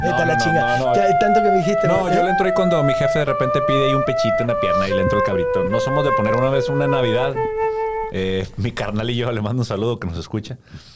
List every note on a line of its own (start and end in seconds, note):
0.00 0.81 G5
0.84 1.61 F5
1.61 2.02 E5
2.06 2.26 F5
2.26 2.43 G5
2.43 3.24 E5
3.25 4.05 D5
4.05 4.46 E5
4.47 4.87 D5
4.89 5.29 C5
5.29 5.69 B4
5.69 6.50 C5
6.51 7.32 B4
7.33 8.14 A4